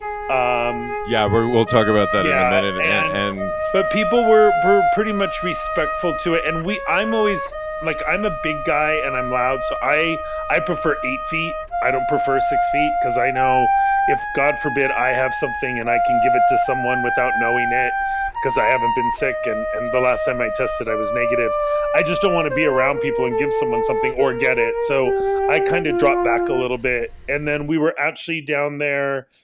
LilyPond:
\new Staff \with { instrumentName = "flute" } { \time 4/4 \tempo 4 = 72 gis'2 dis''4 cis''4 | dis''4 f''4 dis''2 | cis''4 dis''2.~ | dis''2 f''2 |
g''4 gis''2 f''4 | g''2 ais''4 dis''4~ | dis''4 d''2 c''8 ais'8 | a'4 ais'4 g'4 f'4 | }